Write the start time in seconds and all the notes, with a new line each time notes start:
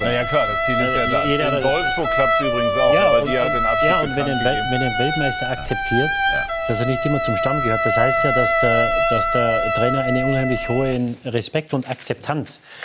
0.00 E5
1.60 F#5
2.03 E5
2.42 D5
3.26 E5
4.05 F#5
5.68 G5
6.48 E5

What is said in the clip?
Na ja klar, das Ziel ist ja da. Jeder, In Wolfsburg klappt es übrigens auch, ja, aber und, die hat den Abschied Ja, und wenn ein, wenn ein Weltmeister akzeptiert, ja. dass er nicht immer zum Stamm gehört, das heißt ja, dass der, dass der Trainer eine unheimlich hohe Respekt und Akzeptanz